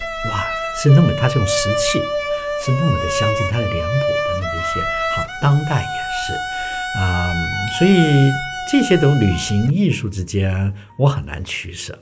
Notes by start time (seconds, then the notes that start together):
0.00 E5
0.88 D5
2.63 C#5
3.53 D5
4.41 E5
5.27 F#5